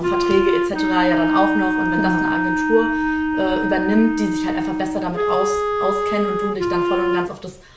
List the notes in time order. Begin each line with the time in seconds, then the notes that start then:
0.00 F4
0.71 D#4
5.14 G#4
6.57 F4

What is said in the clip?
Verträge etc. ja dann auch noch. Und wenn genau. das eine Agentur äh, übernimmt, die sich halt einfach besser damit aus, auskennen und du dich dann voll und ganz auf das